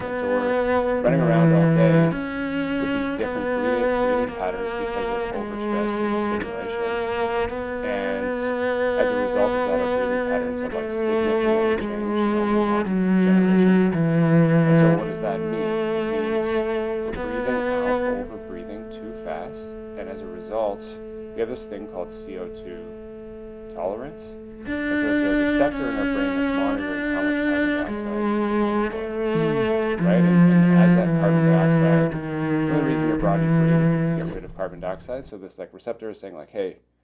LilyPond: \new Staff \with { instrumentName = "cello" } { \time 4/4 \tempo 4 = 56 b4 e4 cis'4 b4 | ais4 gis4 ais4 b4~ | b2 a4 gis4 | fis4 e4 a2 |
b4 a2.~ | a2. d'4 | cis'4 d'4 gis4 a4 | f4 e4 dis4 e4 | }